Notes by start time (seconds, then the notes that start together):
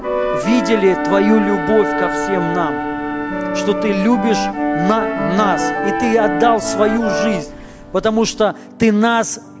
0.00 B3 F#4 B4 D5
0.41 C#4 E4 A4 E5
0.82 D4 F#5
1.65 D3
3.28 F#3 D5
4.11 G3 B4 G5
4.52 D4 A4 F#5
4.93 A3 C#4 E5
5.15 G3
5.35 F#3 D4 F#5
5.55 E3
5.73 D3 G5
5.79 E4
5.98 C#3
6.14 D3 D4
6.20 F#5
6.56 A2 C#4 E5
6.78 G4
7.00 D3 A3 F#4 D5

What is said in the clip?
видели Твою любовь ко всем нам, что Ты любишь на нас, и Ты отдал свою жизнь, потому что Ты нас